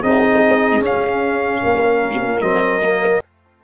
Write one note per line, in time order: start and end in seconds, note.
0.00 0.81 C4
0.00 0.81 D#4
0.00 1.60 G#4
0.00 0.82 D#5
0.81 2.41 C#4
0.81 1.61 C#4
0.81 2.41 F5
1.62 2.41 A#3
1.62 3.21 A#4
2.41 3.21 F#3
2.41 2.82 C4
2.41 3.21 D#5
2.83 3.21 A#3